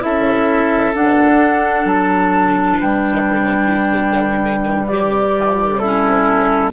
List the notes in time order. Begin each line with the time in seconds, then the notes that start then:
0.00 C#4 E4 A4 E5
0.94 D4 F#5
1.84 F#3 A5
2.79 G3 B4 G5
4.87 G4 D5
5.77 C#4 E4 A4